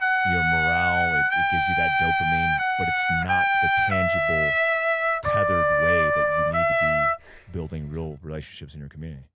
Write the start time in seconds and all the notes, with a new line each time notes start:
0.00 F#5
1.31 G5
2.59 F#5
3.28 G5
3.91 E5
5.24 D5
6.53 E5